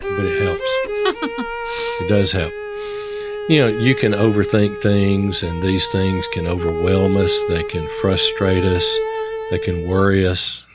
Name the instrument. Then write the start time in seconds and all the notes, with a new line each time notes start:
violin
0.02 G4
0.59 C5
0.85 G#4
1.14 A#4
2.34 G#4
5.41 A#4
6.57 G#4
7.71 A4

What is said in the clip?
but it helps. it does help. You know, you can overthink things, and these things can overwhelm us. They can frustrate us. They can worry us.